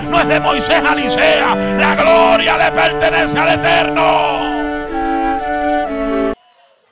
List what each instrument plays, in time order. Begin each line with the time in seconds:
0.00 cello D3, viola D4, clarinet A4, flute F#5
0.50 cello D4
0.75 cello C#4
1.01 cello B3, clarinet B4
1.21 cello A3
1.48 cello G3, flute E5
1.96 cello A3, viola C#4, clarinet A4
2.43 cello D3, viola D4, flute F#5
4.39 cello D4
4.89 cello C#4, viola E4, flute G5
5.39 viola D4, cello D4, flute F#5
5.85 cello A3, viola C#4, flute E5
6.09 clarinet G4